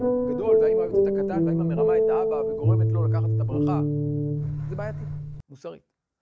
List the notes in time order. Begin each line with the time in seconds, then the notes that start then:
0.00 B3
0.45 A3
0.91 G3
1.32 E3
1.76 A3
2.62 A2
3.51 D3